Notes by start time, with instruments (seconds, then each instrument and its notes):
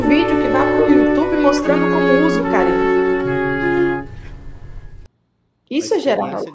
0.00 saxophone D4, tuba D4, viola F#4, oboe A4
0.41 tuba C#4
0.85 tuba D4
1.21 oboe B4
1.62 tuba F3, saxophone C#4, viola G#4, oboe C#5
2.42 tuba F#3, viola F#4, oboe A4
3.24 tuba C#3, oboe G#4
3.60 viola F4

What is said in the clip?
vídeo que vá para o YouTube mostrando como usa o carimbo. Isso é gerar valor.